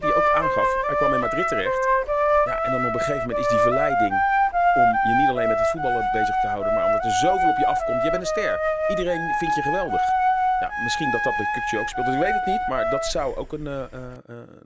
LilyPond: \new Staff \with { instrumentName = "flute" } { \time 4/4 \tempo 4 = 146 d''4 c''4 d''4 e''4 | c''4 d''4 e''2 | d''4 e''8 f''8 g''4 f''4 | g''4 e''4 fis''2 |
e''4 fis''2 e''4 | dis''2 gis''2 | fis''2 gis''2~ | gis''4 fis''2 e''4 | }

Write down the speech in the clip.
die ook aangaf. Hij kwam in Madrid terecht. Ja, en dan op een gegeven moment is die verleiding om je niet alleen met het voetballen bezig te houden, maar omdat er zoveel op je afkomt. Je bent een ster. Iedereen vindt je geweldig. Ja, misschien dat dat met Kukje ook speelt. Dus ik weet het niet, maar dat zou ook een, eh, eh, eh,